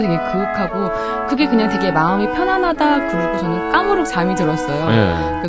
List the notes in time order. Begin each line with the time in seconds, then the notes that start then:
0.00 G#3 B3 B4 E5
0.38 G#4
0.67 A3 E4 C#5
1.07 B3
1.37 F#3 C#4 A4 F#5
2.05 B3 D#4 B4
2.73 C#4 E4 G#4 E5
3.10 B3
3.42 A3 C#5 F#5
4.09 B3 D#4 B4
4.79 E3 E4 G#5
5.12 D#4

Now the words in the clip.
되게 그윽하고 그게 그냥 되게 마음이 편안하다. 그러고 저는 까무룩 잠이 들었어요. 네. 그러니까